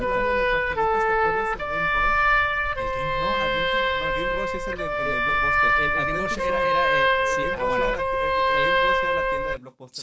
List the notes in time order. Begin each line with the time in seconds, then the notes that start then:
0.00 B4
0.76 A4
1.58 D5
2.76 C5
4.77 D5
6.37 C5
7.57 B4
7.97 C5